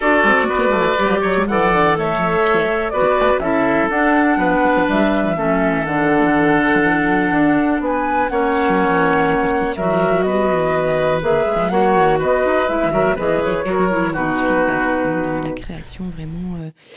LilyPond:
<<
  \new Staff \with { instrumentName = "flute" } { \time 4/4 \tempo 4 = 123 d''2. fis''4 | e''2 d''4 e''4 | fis''2 e''2 | fis''1 |
gis''4 fis''2. | e''4 dis''2 e''4 | fis''4 dis''4 e''4 dis''8 cis''8~ | cis''4 b'2. | }
  \new Staff \with { instrumentName = "oboe" } { \time 4/4 a'4 b'4. cis''8 d''4 | cis''2 b'4 a'4~ | a'4 b'2 a'4~ | a'1 |
b'4 cis''2. | ais'4 b'2. | cis''4 b'4. ais'8 b'4 | ais'4 fis'2. | }
  \new Staff \with { instrumentName = "clarinet" } { \time 4/4 fis'2 g'4 a'4~ | a'2 fis'4 e'4 | d'2. cis'4 | d'1~ |
d'4 cis'2. | fis'2. gis'4 | fis'2 e'8 fis'8 gis'4 | fis'8 e'8 dis'2. | }
  \new Staff \with { instrumentName = "bassoon" } { \time 4/4 d'8 c'8 b8 a8 g8 fis8 e8 d8 | a2 b4 cis'4 | d'4 b4 g4 a4 | d2. d'4 |
b4 ais2. | fis4 b2 ais8 gis8 | ais4 b8 dis'8 gis8 fis8 e4 | fis4 b,2. | }
>>